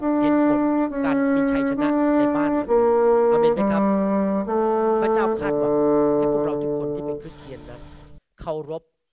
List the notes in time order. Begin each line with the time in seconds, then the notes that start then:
0.00 D4
0.90 C#4
1.75 D4
2.67 A#3
3.55 G3
4.46 A3
5.39 D3